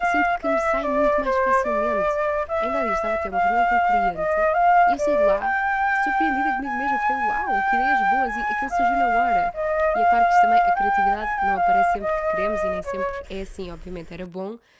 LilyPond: \new Staff \with { instrumentName = "flute" } { \time 4/4 \tempo 4 = 145 f''4 e''4 d''4 c''4 | d''2 e''2 | f''2 dis''4 f''4 | d''4 g''2. |
gis''2 g''2 | gis''4 f''2 dis''4 | f''2 g''4 gis''8 g''8 | f''4 dis''2 cis''4 | }